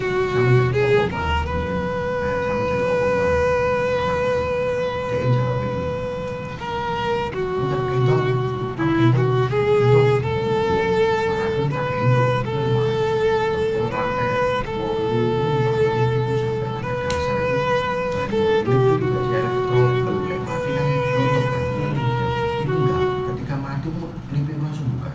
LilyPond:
\new Staff \with { instrumentName = "violin" } { \time 4/4 \tempo 4 = 82 fis'4 gis'8 ais'8 b'2~ | b'1~ | b'4 ais'4 fis'2 | e'8 fis'8 gis'4 a'2 |
b'4 a'2 b'4 | a'2. b'4~ | b'4 a'8 g'8 fis'2 | b'2 ais'4 fis'4 | }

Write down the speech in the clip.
sampe jaluk apa mbak. Iya. eh sampe jaluk apa mbak. Anakku. Dia jawab begini. Kamu jaluk gendong aku gendong gendong Iya. marah aku tak gendong. Hmm. marah. Teko lantai wolu itu mbak. Lift itu sampai lantai dasar itu lift itu gak sih elektrobel lek mati kan nutup kan? Hmm. Ya, itu enggak ketika mati itu lift itu langsung buka.